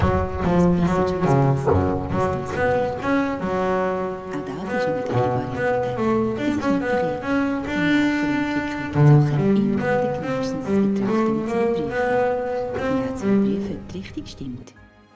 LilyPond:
\new Staff \with { instrumentName = "double bass" } { \time 4/4 \tempo 4 = 141 fis4 f4 fis4 cis4 | fis,4 fis4 b4 cis'4 | fis2. b4 | b,4 b4 a4 d'8 cis'8 |
b4 cis'4 d'2~ | d'4 d4 g4 b4 | c'4 g4 a4 ais4 | b2 c'4 g4 | }